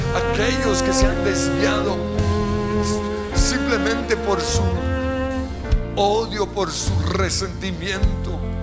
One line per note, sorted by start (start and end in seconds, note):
0.00 0.37 A#3
0.38 1.11 C4
1.12 1.86 C#4
1.86 3.30 G#3
3.30 4.03 C#4
4.04 4.76 A#3
4.76 5.49 C4